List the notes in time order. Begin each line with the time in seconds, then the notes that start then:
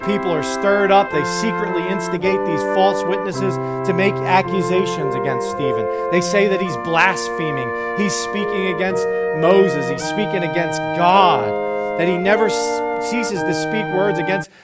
0.00 C4 E4 G4 C5
1.10 F3 F4 A4
1.66 E4
2.20 G3 D4 B4 D5
3.32 C3 E4 G4 C5
4.42 F3 F4 A4
4.97 G3 A#4
5.54 A3 C5
6.13 F3
6.64 A#3 A#4 D5
8.31 G#3
8.89 F#3 A#3 D#5
9.44 F3
9.98 D#3 D#4 G5
11.11 G#3 C5 F5
12.22 A#3 D4 A#4
13.33 D#3 D#4 G5
13.88 D4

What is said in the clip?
people are stirred up. They secretly instigate these false witnesses to make accusations against Stephen. They say that he's blaspheming. He's speaking against Moses. He's speaking against God. That he never ceases to speak words against